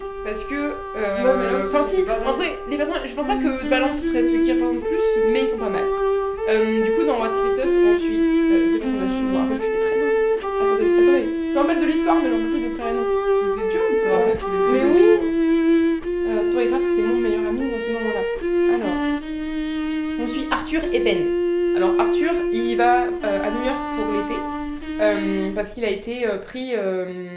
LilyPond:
\new Staff \with { instrumentName = "viola" } { \time 4/4 \tempo 4 = 75 g'1 | c'8 d'8 e'4 a'4 g'4 | a'4 g'8 f'8 e'4 c'4 | a'4 g'8 f'8 e'2 |
g'4 a'4 g'8 f'8 e'4 | f'2 ais'4 f'8 d'8 | dis'2 f'2~ | f'4 d'2 dis'4 | }